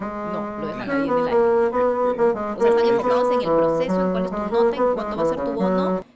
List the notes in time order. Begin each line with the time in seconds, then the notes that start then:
0.00 G#3
0.86 C#4
1.06 B3
1.29 A#3
1.71 B3
2.17 A#3
2.34 G#3
2.59 A#3
3.01 B3
3.42 E3
3.87 F#3
4.31 G#3
4.50 A#3
4.76 B3
4.95 G#3
5.16 E3
5.35 C#3
5.58 F#3